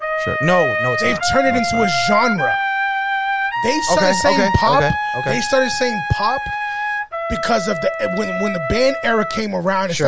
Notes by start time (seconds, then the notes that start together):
0.00 D#5
1.19 F5
2.37 G5
3.51 A#5
4.72 G#5
7.11 E5